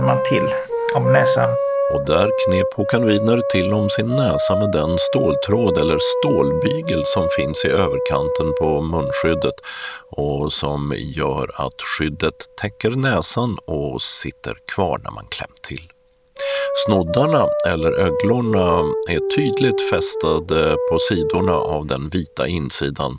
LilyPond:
\new Staff \with { instrumentName = "horn" } { \time 4/4 \tempo 4 = 88 c''4 ais'8 c''8 cis''4 c''4 | cis''2 dis''4 cis''4 | b'2 cis''4 b'4~ | b'4 cis''4 b'2~ |
b'1~ | b'1 | cis''4 d''4 b'4 a'4 | g'4. a'8 b'4 a'4 | }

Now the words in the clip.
man till om näsan. Och där knep Håkan Widner till om sin näsa med den ståltråd eller stålbygel som finns i överkanten på munskyddet och som gör att skyddet täcker näsan och sitter kvar när man klämt till. Snoddarna, eller öglorna, är tydligt fästade på sidorna av den vita insidan